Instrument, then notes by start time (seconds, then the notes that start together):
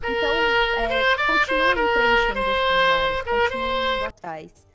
oboe
0.02 A#4
0.89 C5
1.17 D5
1.47 C5
1.75 A#4
2.34 C5
3.26 A#4
3.50 C5